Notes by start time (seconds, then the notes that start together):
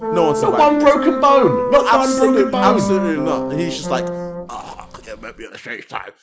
0.00 A3
0.63 D4
0.93 C4
1.26 B3
1.91 C4
2.53 G3
3.13 C3
3.82 F3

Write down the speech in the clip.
No one's Not surviving one this. broken bone. Not one broken bone. absolutely not. And he's just like, oh, met me at a strange time.